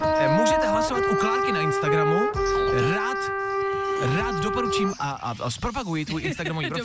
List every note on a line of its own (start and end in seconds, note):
0.00 0.92 D#4
0.93 1.85 G4
1.85 2.32 G#4
2.35 4.93 G4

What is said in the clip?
eh, můžete hlasovat u Klárky na Instagramu. Rád Rád doporučím a, a, a zpropaguji tvůj Instagramový profil.